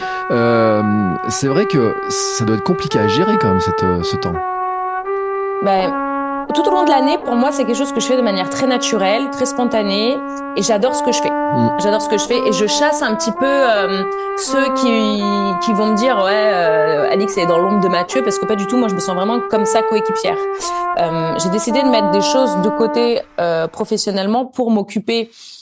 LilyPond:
\new Staff \with { instrumentName = "trombone" } { \time 4/4 \tempo 4 = 83 fis'2 g'2 | a'4. g'8 fis'4 g'4 | cis'4 d'4 cis'2~ | cis'2. d'4~ |
d'4 c'8 d'8 e'8 f'8 g'4 | c'4 f'4. g'8 a'8 g'8 | f'4 g'2 a'4 | g'8 f'8 e'4 d'2 | }